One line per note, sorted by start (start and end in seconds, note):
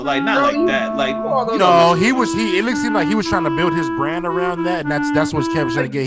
0.00 0.51 C#4
0.51 1.57 A3
1.57 2.11 F#4
2.11 2.65 E4
2.68 3.21 D4
3.21 4.25 E4
4.25 4.52 F#4
4.53 4.80 E4
4.80 5.32 D4
5.32 5.85 E4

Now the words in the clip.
Like not No, like you- that. Like you all those- you don't No, mess he with was he. It seemed like he was trying to build his brand around that, and that's that's what Kevin was trying to get.